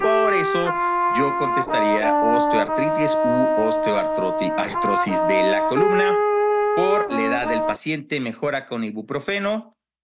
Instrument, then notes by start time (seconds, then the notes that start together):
trombone
0.00 G4
0.65 F4
1.69 D#4
2.01 D4
2.66 D#4
4.73 F4
5.07 D#4
5.74 G#4
7.08 C#4
7.43 D#4